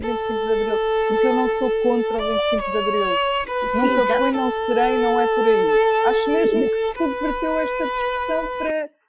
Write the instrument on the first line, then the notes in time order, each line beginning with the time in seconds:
violin
0.02 A4
2.19 D5
2.59 C#5
3.47 B4
4.33 A4
6.95 B4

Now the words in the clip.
25 de Abril, porque eu não sou contra o 25 de Abril. Sim, Nunca tá. fui, não serei, não é por aí. Acho mesmo Sim. que se subverteu esta discussão para,